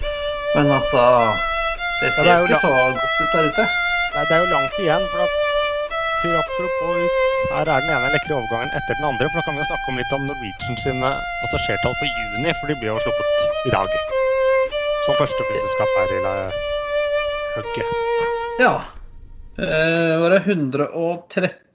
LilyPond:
\new Staff \with { instrumentName = "violin" } { \time 4/4 \tempo 4 = 102 d''2 e''4 f''4 | g''4 e''4 f''4 e''4 | d''2 e''4 c''4~ | c''4 f''4 g''2~ |
g''2 f''2~ | f''2 d''4 dis''4 | c''4 d''4 c''2 | d''2 ais'2 | }